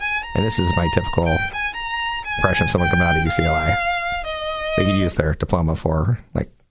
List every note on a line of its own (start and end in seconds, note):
0.00 0.22 G#5
0.22 1.22 A#5
1.25 1.50 G5
1.53 1.73 G#5
1.73 2.23 A#5
2.24 2.74 G#5
2.77 3.25 G5
3.25 4.23 F5
4.23 5.11 D#5